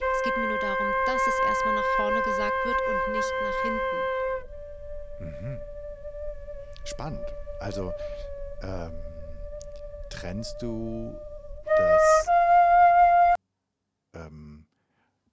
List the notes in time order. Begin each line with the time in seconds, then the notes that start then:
0.00 C5
4.42 D5
11.66 D#5
12.26 F5